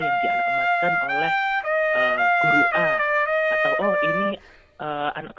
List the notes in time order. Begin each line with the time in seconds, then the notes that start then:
0.00 F5
1.08 G5
1.63 D#5
2.17 F5
2.71 D#5
2.99 D5
3.26 D#5
3.81 D5